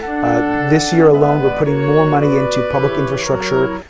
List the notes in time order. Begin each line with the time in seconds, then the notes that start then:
0.00 D4 A4 F#5
0.86 C#4
1.10 G#3 B3 B4 E5
1.41 D5
1.64 A#3 F#4 C#5
2.19 B3 B4 D5
2.70 E3 G4 C#5
3.24 F#3 F#4 A#4
3.52 E4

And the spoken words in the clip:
Uh, this year alone, we're putting more money into public infrastructure